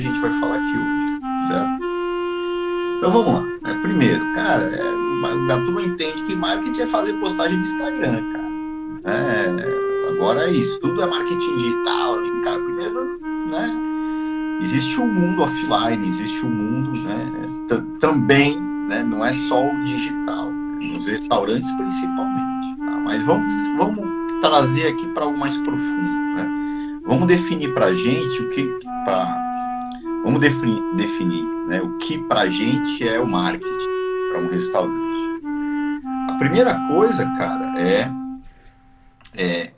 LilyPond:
\new Staff \with { instrumentName = "clarinet" } { \time 4/4 \tempo 4 = 50 d'4 c'8 f'4. dis'4 | f'4 dis'2~ dis'8 f'8 | g'4 f'2 dis'4~ | dis'2. d'4~ |
d'2 c'4 d'4 | e'4 d'4. e'8 fis'4 | b4 e'2 d'8 e'8 | fis'4 e'8 d'8 c'2 | }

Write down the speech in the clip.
gente vai falar aqui hoje, certo? Então vamos lá. Né? Primeiro, cara, é, a turma entende que marketing é fazer postagem no Instagram, cara. É, agora é isso, tudo é marketing digital. Cara, primeiro, né? Existe um mundo offline, existe um mundo, né? Também, né? Não é só o digital, né? nos restaurantes principalmente. Tá? Mas vamos, vamos trazer aqui para algo mais profundo, né? Vamos definir para a gente o que, para Vamos definir, definir né, o que para a gente é o marketing para um restaurante. A primeira coisa, cara, é, é